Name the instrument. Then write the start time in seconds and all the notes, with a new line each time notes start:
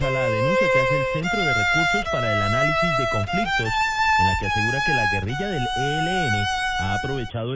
violin
0.00 C5
1.23 F5
2.04 E5
3.26 F5
3.45 G5
3.64 A5
4.42 G#5
5.29 F#5